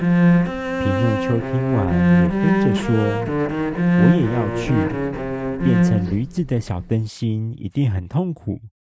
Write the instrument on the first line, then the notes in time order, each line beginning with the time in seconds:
cello
0.00 F3
0.46 C4
1.41 C3
1.89 F3
2.29 G3
2.81 A#3
3.27 D3
3.49 D#3
3.77 F3
4.22 A#2
4.67 D#3
4.90 C#3
5.16 C3
5.59 F3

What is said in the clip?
皮诺丘听完也跟着说：“我也要去。变成驴子的小灯芯一定很痛苦，